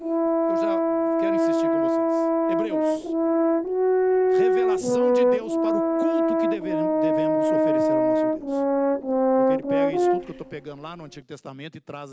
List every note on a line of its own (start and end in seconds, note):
0.00 2.68 E4
2.68 2.98 D#4
3.03 3.63 E4
3.63 4.81 F#4
4.81 5.41 B3
5.41 6.59 E4
6.59 8.39 D#4
8.40 9.00 C#4
9.01 9.61 C4
9.62 9.92 C#4
9.92 10.22 F4